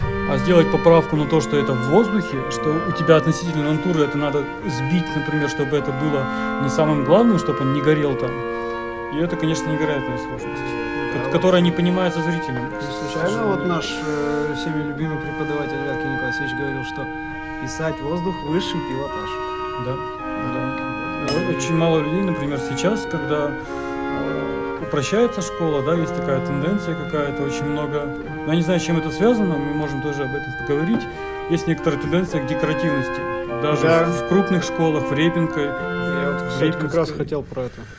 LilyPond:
<<
  \new Staff \with { instrumentName = "oboe" } { \time 4/4 \tempo 4 = 52 d''4 f''4 d''4 f''4 | g''4 f''4 dis''4 cis''4 | c''4 gis''4 g''4 f''4~ | f''4 g''2~ g''8 ais''8~ |
ais''4. gis''2 fis''8~ | fis''8 f''4 dis''4 f''4.~ | f''8 g''2.~ g''8 | gis''4 g''4.~ g''16 f''4~ f''16 | }
  \new Staff \with { instrumentName = "flute" } { \time 4/4 ais'4 c''4. ais'4.~ | ais'4 c''2 ais'4 | a'4 ais'2 c''4 | ais'1~ |
ais'8 dis''2 c''4 ais'8~ | ais'8 gis'8 ais'8 c''2 ais'8~ | ais'1 | c''4 d''4 c''2 | }
  \new Staff \with { instrumentName = "clarinet" } { \time 4/4 g'4 f'2. | dis'4 c'4 f'2 | dis'4 f'4 dis'2 | d'4 dis'2. |
f'8 fis'4 dis'4 f'8 dis'8 cis'8 | dis'8 f'8 g'8 gis'2 d'8~ | d'8 dis'2 f'8 g'8 f'8 | dis'8 f'4. e'4 a'4 | }
  \new Staff \with { instrumentName = "double bass" } { \time 4/4 g4 a4 ais8 c'8 d'4 | dis'4 a2 ais4 | c'4 d'4 dis'4 gis4 | ais4 dis2 dis'4 |
d'8 dis'4 c'4 gis4 ais8 | c'8 cis'4 gis4 f4 ais8~ | ais8 dis2~ dis8 dis'8 d'8 | c'4 ais4 c'4 f4 | }
>>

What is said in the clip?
а, сделать поправку на то, что это в воздухе, что Да. у тебя относительно натуры это надо сбить, например, чтобы это было не самым главным, чтобы он не горел там. И это, конечно, невероятная сложность, Невероятно, да, вот, которая не э, понимается зрителем. к Не случайно вот наш э, всеми любимый преподаватель Вятки Николай Алексеевич говорил, что писать воздух высший пилотаж. Да, Да, да. вот. Э, И- Очень мало людей, например, сейчас, когда а, упрощается школа, да, есть такая тенденция какая-то, очень много. Но я не знаю, с чем это связано, мы можем тоже об этом поговорить. Есть некоторая тенденция к декоративности. Даже Да. в, в крупных школах, в Репинкой. Я вот, кстати, как раз Репинской. хотел про это